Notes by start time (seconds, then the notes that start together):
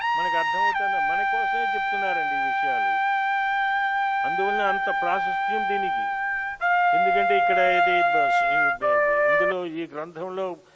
0.00 A#5
0.74 G5
6.60 F5
8.81 D5